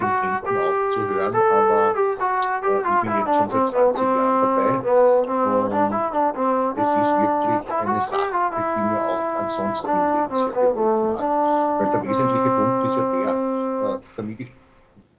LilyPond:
\new Staff \with { instrumentName = "trombone" } { \time 4/4 \tempo 4 = 137 fis'4 g'2 a'4~ | a'8 g'8 fis'4 g'8 f'8 e'8 d'8 | c'8 b8 c'2 b4 | c'4 d'8 e'8 d'8 c'4 d'8~ |
d'4. e'8 fis'8 g'8 f'8 e'8~ | e'2~ e'8 d'4 c'8 | b8 a4 d'2 c'8~ | c'1 | }